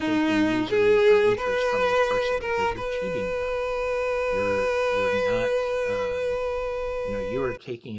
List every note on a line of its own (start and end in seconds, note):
0.00 0.69 D#4
0.70 1.37 G#4
1.37 2.40 B4
2.40 2.75 A#4
2.76 7.57 B4